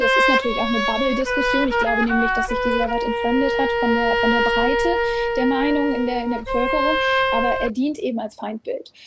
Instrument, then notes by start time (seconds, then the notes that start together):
oboe
0.00 C5
0.41 C#5
1.25 B4
1.70 A#4
1.85 G#4
2.08 F#4
2.48 B4
2.87 A#4
6.46 C5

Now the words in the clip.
Das ist natürlich auch eine Bubble-Diskussion. Ich glaube nämlich, dass sich die sehr weit entfremdet hat von der, von der Breite der Meinung in der, in der Bevölkerung. Aber er dient eben als Feindbild.